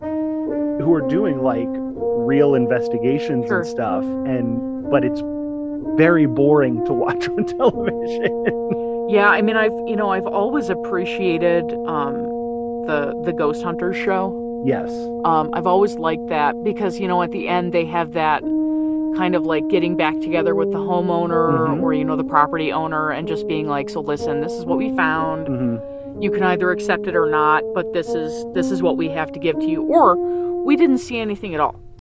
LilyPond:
\new Staff \with { instrumentName = "tuba" } { \time 4/4 \tempo 4 = 62 dis'8 d'8 c'4 ais2 | c'4 d'4 dis'4 f'4 | ais1~ | ais1~ |
ais2. dis'4~ | dis'4 g4 ais8 c'8 cis'4 | gis4 ais8 c'8 cis'4 gis4 | a4 ais8 c'8 cis'8 dis'8 f'4 | }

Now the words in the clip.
who are doing like real investigations Sure. and stuff and but it's very boring to watch on television. Yeah, I mean I've you know, I've always appreciated um the the Ghost Hunters show. Yes. Um I've always liked that because you know at the end they have that kind of like getting back together with the homeowner Mhm. or you know the property owner and just being like so listen, this is what we found. hmm You can either accept it or not, but this is this is what we have to give to you or we didn't see anything at all.